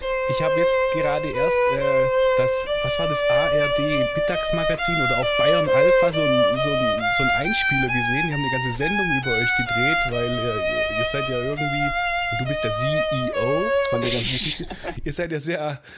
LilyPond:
\new Staff \with { instrumentName = "violin" } { \time 4/4 \tempo 4 = 135 c''2. b'4 | c''2 d''2~ | d''4.~ d''16 dis''4 f''4 d''16~ | d''8. c''4 d''4 dis''4 f''16~ |
f''8. g''4 gis''4 ais''4 gis''16~ | gis''8. fis''4 f''4 dis''4~ dis''16~ | dis''2 f''2 | dis''2 cis''2 | }